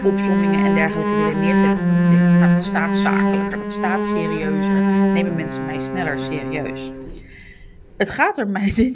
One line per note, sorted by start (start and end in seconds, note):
0.00 0.88 G3
0.88 1.32 G#3
1.32 1.76 G3
1.76 2.63 F3
2.63 3.51 G3
3.52 4.40 G#3
4.40 5.27 G3
5.27 7.03 C3